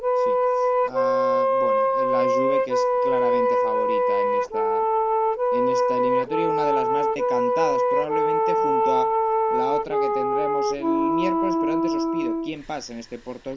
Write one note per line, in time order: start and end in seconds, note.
0.00 0.90 B4
0.93 2.67 C5
2.67 4.47 B4
4.50 5.36 A4
5.36 6.25 B4
6.26 7.16 A4
7.16 8.06 B4
8.06 9.85 A4
9.85 10.75 G#4
10.75 12.55 E4